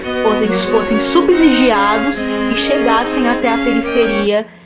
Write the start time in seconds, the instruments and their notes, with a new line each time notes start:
0.00 cello B3, viola B3, violin F#4 D#5
0.43 cello F#3, viola A#3, violin C#5
0.63 cello G#3, viola B3
0.89 cello A#3, viola C#4
1.29 cello C4, violin D#4 F#5, viola D#4
1.70 viola C#4, cello C#4, violin G#4 F5
2.14 cello G#3, viola C4, violin D#5
2.54 cello A#3, viola C#4
2.99 cello C4, viola D#4
3.42 cello C#4, viola C#4, violin F5
3.82 viola A#3, violin D#5 G5
4.03 violin C#5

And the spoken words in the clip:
fossem, fossem subsidiados e chegassem até a periferia